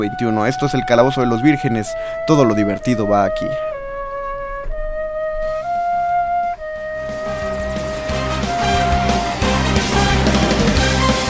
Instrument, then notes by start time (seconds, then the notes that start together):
flute
0.00 F#5
1.85 E5
2.79 D#5
3.72 C#5
4.68 D#5
5.62 F5
6.57 D#5
8.43 F5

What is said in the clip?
XXI. Esto es el Calabozo de los Vírgenes. Todo lo divertido va aquí.